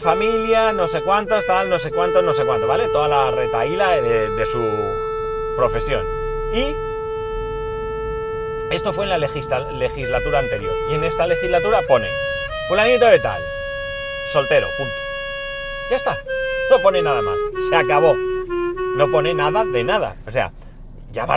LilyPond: \new Staff \with { instrumentName = "clarinet" } { \time 4/4 \tempo 4 = 96 a'2 b'4 a'4~ | a'1~ | a'1~ | a'1 |
b'4 a'4 b'4 cis''4 | dis''4 cis''2.~ | cis''2 c''4 gis'4 | fis'4. f'8 fis'2 | }